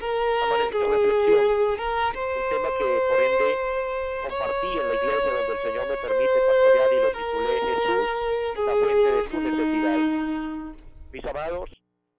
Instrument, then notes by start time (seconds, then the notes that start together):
violin
0.00 A#4
0.72 G#4
1.78 A#4
2.14 C5
4.29 C#5
6.07 C5
7.13 A#4
8.55 G#4
9.30 D#4